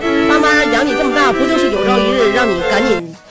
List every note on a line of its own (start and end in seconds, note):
0.00 0.45 C#4
0.00 0.44 E4
0.00 0.86 A4
0.00 0.42 E5
0.42 1.30 D4
0.42 0.84 D4
0.42 0.85 F5
0.84 1.27 B3
0.84 1.51 G4
0.84 1.09 G5
1.11 1.32 F5
1.31 1.75 C4
1.31 1.52 E4
1.31 1.75 E5
1.51 1.72 F4
1.51 1.70 C5
1.70 2.16 G3
1.70 2.57 G4
1.70 2.13 B4
1.70 2.17 D5
2.16 2.56 C4
2.16 2.99 C5
2.16 2.60 E5
2.56 2.76 B3
2.56 2.99 A4
2.56 2.99 F5
2.76 2.98 A3